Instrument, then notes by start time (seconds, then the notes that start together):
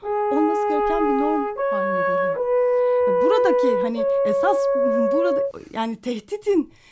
horn
0.02 G#4
1.56 C#5
2.36 B4
3.94 C#5